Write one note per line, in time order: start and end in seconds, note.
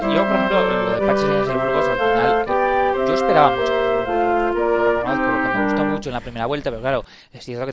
0.00 0.51 G3
0.00 0.25 E4
0.00 0.99 C5
0.00 0.50 E5
0.25 0.50 C4
0.50 0.98 F#3
0.50 0.97 A4
0.50 1.46 D5
0.97 1.47 G3
0.97 1.95 G4
0.97 1.47 B4
1.46 1.72 C4
1.46 2.45 C5
1.46 1.95 E5
1.72 1.96 B3
1.96 2.45 A3
1.96 2.45 A4
1.96 2.46 F5
2.45 2.94 B3
2.45 4.06 G4
2.45 2.92 D5
2.45 2.95 G5
2.92 3.55 C4
2.92 4.52 C5
2.92 3.20 E5
3.20 3.56 F5
3.55 4.05 A#3
3.55 4.05 E5
4.05 4.54 A3
4.05 5.01 F4
4.05 4.54 F5
4.54 5.03 A#3
4.54 5.04 A#4
4.54 5.06 D5
5.01 5.52 C4
5.01 5.51 D#4
5.01 6.05 G4
5.01 5.54 C5
5.51 6.01 G3
5.51 6.00 D4
5.51 6.04 A#4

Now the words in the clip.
eh, yo, por ejemplo, lo de Pachi Salinas y el Burgos, al final, eh, yo esperaba mucho más del Burgos, lo, lo reconozco, porque me gustó mucho en la primera vuelta, pero claro, es cierto que